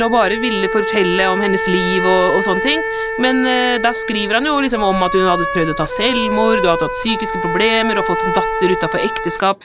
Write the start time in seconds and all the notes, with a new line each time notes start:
0.00 A4
4.72 C#5
5.88 B4
7.06 A4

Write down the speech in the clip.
og bare ville fortelle om hennes liv og, og sånne ting. Men eh, da skriver han jo liksom om at hun hadde prøvd å ta selvmord, og hadde hatt psykiske problemer, og fått en datter utafor ekteskap